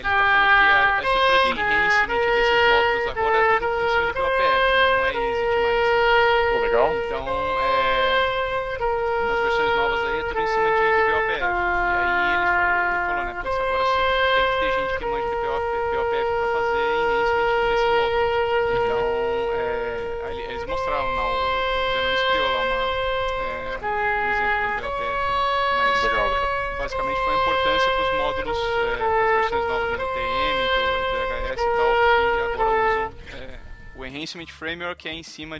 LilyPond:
\new Staff \with { instrumentName = "oboe" } { \time 4/4 \tempo 4 = 58 g'4 c''8 gis'8 ais'4 a'8 ais'8 | c''4 ais'2 c''4~ | c''8 ais'4. a'4 f'4~ | f'4 c''4. ais'4.~ |
ais'1 | c''2. gis'4 | cis''2 c''4. ais'8 | a'8 ais'8 c''4. ais'4 a'8 | }